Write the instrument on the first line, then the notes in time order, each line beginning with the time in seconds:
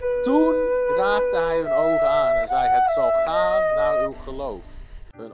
flute
0.00 B4
1.64 E5
2.47 F#5
2.87 E5
3.29 D#5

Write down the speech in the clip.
Toen raakte hij hun ogen aan en zei, het zal gaan naar uw geloof. Hun